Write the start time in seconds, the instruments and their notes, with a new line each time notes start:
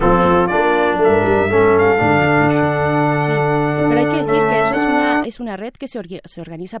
0.00 tuba F3, trombone C4, horn F4, trumpet A4
0.47 tuba A#3, trombone D4, trumpet D5
0.96 tuba A3, horn A#4
1.03 trumpet E5
1.25 tuba G3
1.49 tuba A3, trombone C#4, horn A4
1.78 trumpet F5
1.98 tuba D3, trombone D4
2.49 trumpet F#5
3.77 tuba D4
4.25 trombone A3, tuba C#4, trumpet E5
4.73 tuba D4, trombone D4, trumpet F#5